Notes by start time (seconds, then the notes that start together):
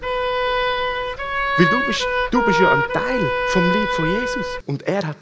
0.02 B4
1.17 C#5
1.99 B4
2.33 A#4
2.88 B4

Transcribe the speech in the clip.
Weil du bist, du bist ja ein Teil vom Lieb von Jesus und er hat